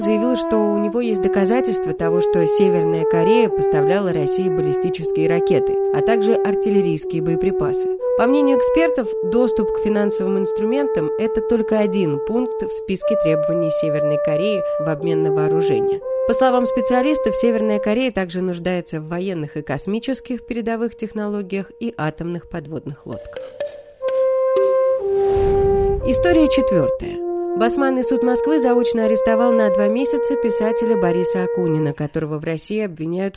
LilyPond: \new Staff \with { instrumentName = "horn" } { \time 4/4 \tempo 4 = 60 e'4 fis'4 gis'4 a'8 g'8 | fis'4 g'2 fis'4 | b'4 a'2.~ | a'4 d''2 g'4 |
c''2 ais'2~ | ais'1 | c''4 g'4 c''4 f'4 | ais'4 c''4 ais'2 | }